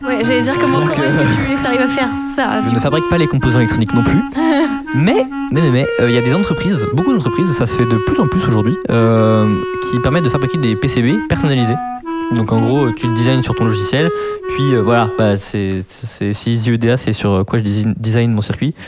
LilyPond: \new Staff \with { instrumentName = "clarinet" } { \time 4/4 \tempo 4 = 125 cis'8 dis'8 f'4 dis'4 cis'4~ | cis'4 c'4 f'4 dis'4 | cis'4 c'8 cis'8 dis'8 c'8 cis'8 f'8 | ais'2 gis'8 fis'8 f'4 |
fis'2~ fis'8 f'8 fis'4~ | fis'2. dis'8 cis'8 | b4 e'4 cis'8 dis'8 e'4 | fis'4 gis'4 fis'2 | }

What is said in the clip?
Ouais, j'allais dire comment, est-ce euh, que tu arrives à faire ça Je ne coup fabrique pas les composants électroniques non plus. mais, mais, mais, mais, euh, il y a des entreprises, beaucoup d'entreprises, ça se fait de plus en plus aujourd'hui, euh, qui permettent de fabriquer des PCB personnalisés. Donc en gros, tu le designs sur ton logiciel, puis euh, voilà, bah, c'est Easy EDA, c'est sur euh, quoi je design, design mon circuit.